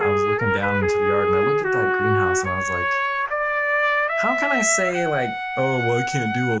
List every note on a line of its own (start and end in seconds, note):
0.00 0.38 G#4
0.38 0.58 A#4
0.61 0.81 B4
0.81 1.64 G#4
1.64 2.44 F#4
2.44 3.27 C#5
3.30 4.08 D5
4.08 4.91 E5
4.94 6.58 F#5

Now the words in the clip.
I was looking down into the yard and I looked at that greenhouse and I was like, how can I say, like, oh, well, I can't do all